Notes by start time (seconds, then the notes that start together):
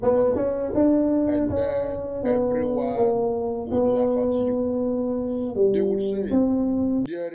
0.02 B3
0.35 C#4
0.74 D4
1.49 C#4
2.23 B3
2.95 A#3
3.71 B3
5.55 G3
6.30 C4